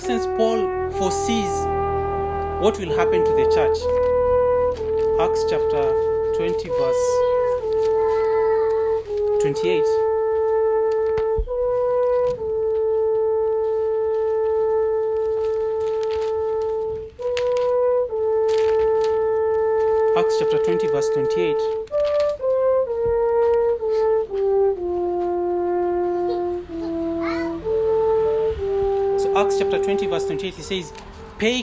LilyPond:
\new Staff \with { instrumentName = "horn" } { \time 4/4 \tempo 4 = 63 fis'4 g'2 a'4 | b'4 a'2 b'4 | a'4. gis'8 a'2 | b'4 a'2.~ |
a'2 b'4 a'4~ | a'2. d''8 c''8 | ais'4 a'8 g'8 f'2 | e'4 a'4 g'2 | }